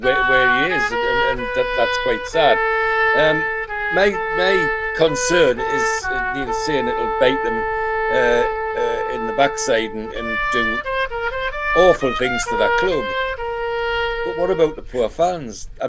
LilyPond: \new Staff \with { instrumentName = "oboe" } { \time 4/4 \tempo 4 = 130 fis'4. gis'8 ais'4 b'4~ | b'4 a'2. | gis'4 a'2 b'4 | a'4 fis'4 a'2~ |
a'1~ | a'2 d''4. c''8 | ais'8 c''8 d''4 dis''8 f''8 ais'4 | c''4 ais'2. | }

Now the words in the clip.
where, where he is, and and, and that, that's quite sad. Um, my my concern is uh, Neil saying it'll bite them uh, uh, in the backside and, and do awful things to that club. But what about the poor fans? I